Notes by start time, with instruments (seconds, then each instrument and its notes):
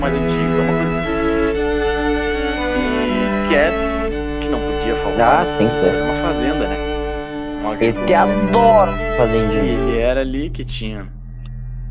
0.00 cello E3, viola B3, violin G#4 E5
1.03 cello C#4, viola E4, violin A4
1.53 cello D4, viola D4, violin F#5
2.33 cello C#4
2.56 cello B3, violin B4
2.83 cello A3
3.08 cello G3, violin E5
3.59 cello A3, viola C#4, violin A4
4.09 cello D3, viola D4, violin F#5
7.94 cello G3, violin B4 D5
8.47 violin E5
8.97 cello A3, violin A4
9.50 viola C#4
9.73 violin G4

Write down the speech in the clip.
mais antigo, é uma coisa assim. E que é que não podia faltar Ah, nesse episódio uma fazenda, né? Um agricultor. adora E fazendinha. ele era ali que tinha.